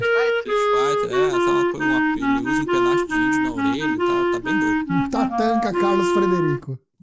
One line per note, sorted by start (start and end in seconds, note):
0.00 0.44 A#4
0.46 1.09 G#4
1.09 1.30 F#4
1.30 1.74 F4
1.77 2.18 D#4
2.18 2.40 C#4
2.42 2.65 D#4
2.65 3.07 F4
3.07 3.51 D#4
3.54 3.76 C#4
3.77 3.97 D#4
3.97 4.41 F4
4.42 4.85 D#4
4.85 5.07 C#4
5.10 5.28 C4
5.28 5.71 A#3
5.71 6.59 F4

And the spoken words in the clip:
Street Fighter, Street Fighter é, tá uma coisa, uma, ele usa um penacho de índio na orelha, tá, tá bem doido. Tatanca Carlos Frederico.